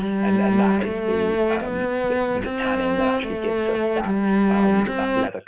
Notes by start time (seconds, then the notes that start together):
0.00 G3
0.83 A3
1.60 B3
2.44 C4
3.22 A3
4.05 G3
4.88 C4